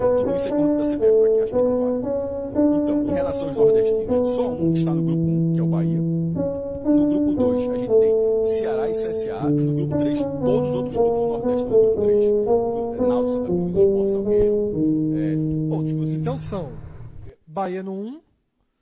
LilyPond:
\new Staff \with { instrumentName = "tuba" } { \time 4/4 \tempo 4 = 118 b8 cis'8 d'4 a4 b4 | cis'4 d'4 cis'4 a4 | b4 e2.~ | e8 cis'4 d'4 b4 a8~ |
a2~ a8 d4 d'8 | cis'8 b4 ais4 b8 a8 gis8~ | gis8 ais4 b4 f8 g4 | gis4 dis2. | }